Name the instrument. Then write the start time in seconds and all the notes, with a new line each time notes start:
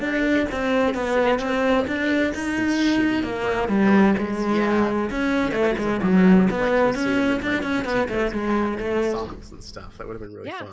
cello
0.00 D4
0.51 C4
0.94 B3
1.39 C4
1.87 D4
2.34 D#4
3.23 A#3
3.68 G3
4.17 G#3
5.10 C#4
5.51 A3
5.77 G#3
6.02 F#3
6.50 B3
6.94 C#4
7.42 D4
7.62 C#4
7.84 B3
8.09 A3
8.32 G#3
8.78 A3